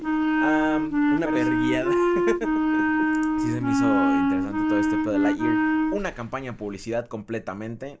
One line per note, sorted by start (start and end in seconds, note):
0.00 0.89 D#4
0.89 1.19 D4
1.22 1.81 D#4
1.81 2.39 F4
2.39 3.58 D#4
3.58 4.48 C#4
4.48 5.08 D#4
5.08 5.36 D4
5.36 5.96 D#4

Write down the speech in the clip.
una perguiada. sí se me hizo interesante todo este pedo de Lightyear. Una campaña de publicidad completamente.